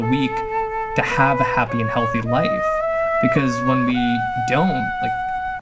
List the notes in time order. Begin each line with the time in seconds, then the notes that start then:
0.01 A4
1.08 B4
1.67 C#5
2.25 D#5
2.81 E5
3.34 C#5
3.93 F#5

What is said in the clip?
week to have a happy and healthy life. Because when we don't, like,